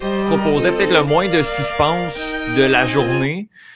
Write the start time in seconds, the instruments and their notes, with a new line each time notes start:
0.00 cello G3, viola G4, violin C5 D#5
0.26 violin A#4
0.53 cello C4, viola F4, violin A4
0.80 viola D#4
1.07 cello A#3, viola A#4, violin D5 F5
2.13 cello D#4, violin D#5 G5
2.69 cello C4, viola D#4, violin G#5
2.96 viola F4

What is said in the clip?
proposait peut-être le moins de suspense de la journée.